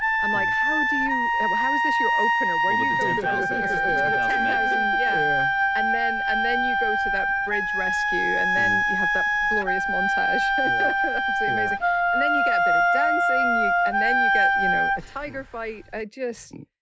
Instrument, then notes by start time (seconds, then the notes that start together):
clarinet
0.00 A5
1.07 A#5
3.21 G5
7.49 G#5
9.64 G5
11.80 F5
13.91 G5